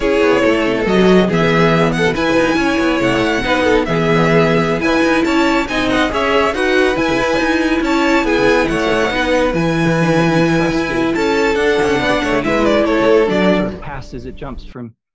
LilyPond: <<
  \new Staff \with { instrumentName = "violin" } { \time 4/4 \tempo 4 = 140 cis''2 dis''4 e''4~ | e''8 fis''8 gis''2 fis''4~ | fis''4 e''2~ e''16 gis''8.~ | gis''16 a''4 gis''8 fis''8 e''4 fis''8.~ |
fis''16 gis''2 a''4 gis''8.~ | gis''16 fis''2 gis''4.~ gis''16~ | gis''2 a''4 fis''4~ | fis''4 e''8 d''8 cis''4 d''4 | }
  \new Staff \with { instrumentName = "violin" } { \time 4/4 gis'4 a'2 gis'4~ | gis'8 a'8 b'4 cis''2 | b'8 a'8 gis'2~ gis'16 b'8.~ | b'16 cis''4 dis''4 cis''4 b'8.~ |
b'2~ b'16 cis''4 gis'8.~ | gis'16 cis''4 b'2~ b'8.~ | b'2 a'2 | d''8 cis''8 b'4 a'2 | }
  \new Staff \with { instrumentName = "viola" } { \time 4/4 e'2 fis'4 b4~ | b4 e'2. | dis'4 b2~ b16 e'8.~ | e'4~ e'16 dis'4 gis'4 fis'8.~ |
fis'16 e'2.~ e'8.~ | e'4~ e'16 dis'4 e'4.~ e'16~ | e'2. d'4~ | d'4 e'2 d'4 | }
  \new Staff \with { instrumentName = "cello" } { \time 4/4 cis'8 b8 a4 fis4 e4~ | e4 e'8 dis'8 cis'8 b8 a4 | b4 e2~ e16 e'8 dis'16~ | dis'16 cis'4 c'4 cis'4 dis'8.~ |
dis'16 e'4 dis'4 cis'4 b8.~ | b16 a4 b4 e4.~ e16~ | e4 e'4 cis'4 d'8 cis'8 | b8 a8 gis4 a4 fis4 | }
>>